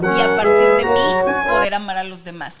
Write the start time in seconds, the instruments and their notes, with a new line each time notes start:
0.00 tuba F#3, trombone C#4, horn A#4, trumpet F#5
0.41 tuba G#3, trombone G#4, horn B4, trumpet E5
0.82 tuba A#3, trombone F#4, horn C#5, trumpet A#5
1.04 tuba F#3
1.25 tuba C#4, trumpet G#5
1.47 trombone F4, horn B4